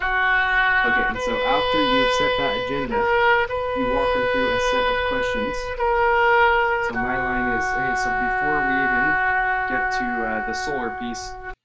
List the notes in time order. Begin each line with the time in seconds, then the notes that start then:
0.00 F#4
1.14 B4
2.90 A#4
3.49 B4
5.77 A#4
6.93 F#4